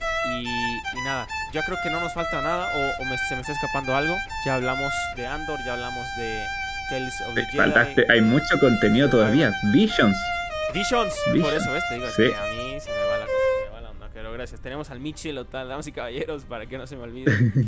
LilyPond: \new Staff \with { instrumentName = "violin" } { \time 4/4 \tempo 4 = 140 e''4 a''4 g''16 b''8. a''8 g''8 | f''4 e''4 f''4 g''4 | a''4 g''4 a''8. f''4~ f''16 | g''1~ |
g''2. f''4~ | f''4 g''2 f''4~ | f''8 dis''8 f''8 dis''8 d''8 dis''8 f''4 | dis''2 d''4 c''4 | }